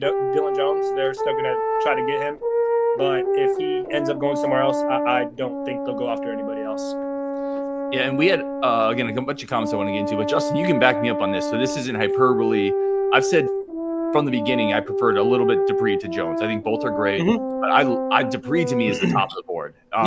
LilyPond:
\new Staff \with { instrumentName = "horn" } { \time 4/4 \tempo 4 = 101 g'2 a'2 | ais'4 fis'8 g'8 fis'8 e'8 d'4~ | d'4 cis'2.~ | cis'1 |
d'1 | g'2. e'4 | d'4 g'2 e'4 | d'4 c'2 b4 | }